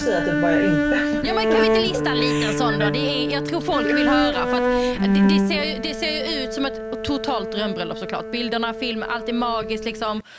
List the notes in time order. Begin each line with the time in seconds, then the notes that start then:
0.00 D4
1.25 A3
1.86 D3
3.73 D4
4.33 B3
4.97 G3
5.57 A3